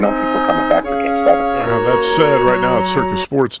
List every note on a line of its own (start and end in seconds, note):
0.00 0.81 C4
0.00 0.83 D#4
0.00 0.82 D#5
0.00 0.84 G#5
0.82 1.63 C#4
0.82 1.64 G#4
0.82 3.25 C#5
0.82 1.64 F5
1.64 2.45 A#3
1.64 3.25 F#4
1.64 3.25 A#5
2.45 3.25 F#3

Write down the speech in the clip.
don't think we're coming back for Game Seven. Yeah. Now that said, right now at Circa Sports,